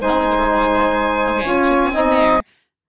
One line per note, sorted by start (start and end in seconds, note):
0.00 1.44 G#3
0.00 1.43 D#4
0.00 1.43 C5
0.00 2.40 G#5
1.43 1.92 C#4
1.43 1.91 F4
1.43 1.91 C#5
1.92 2.40 C4
1.92 2.40 D#4
1.92 2.40 D#5